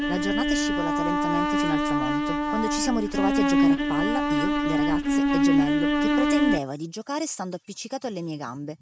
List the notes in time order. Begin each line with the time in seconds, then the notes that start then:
0.00 D4
3.13 C#4
3.77 D4
5.04 C#4
5.66 D4